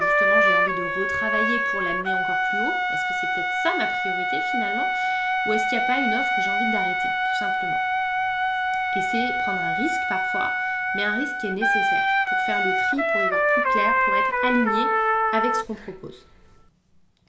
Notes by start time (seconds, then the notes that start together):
0.00 D5
0.67 C#5
2.04 F#5
11.60 G5
12.26 F#5
12.97 E5
13.31 D5
13.64 C5
14.31 B4
14.65 A4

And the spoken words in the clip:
justement j'ai envie de retravailler pour l'amener encore plus haut? Est-ce que c'est peut-être ça ma priorité finalement? Ou est-ce qu'il n'y a pas une offre que j'ai envie d'arrêter, tout simplement? Et c'est prendre un risque parfois, mais un risque qui est nécessaire pour faire le tri, pour y voir plus clair, pour être aligné avec ce qu'on propose.